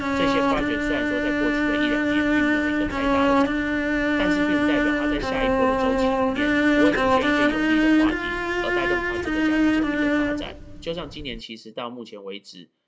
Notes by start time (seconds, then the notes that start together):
0.00 C#4
0.58 D4
2.91 C#4
3.45 D4
5.21 C4
6.36 D4
6.95 C4
7.21 D4
7.50 D#4
8.09 F4
9.24 D#4
9.82 D4